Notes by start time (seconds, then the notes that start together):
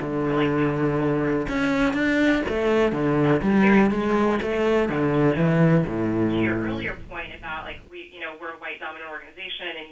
0.00 D3
1.48 C#4
1.93 D4
2.48 A3
2.92 D3
3.42 G3
3.90 G#3
4.42 A3
4.89 D3
5.35 E3
5.86 A2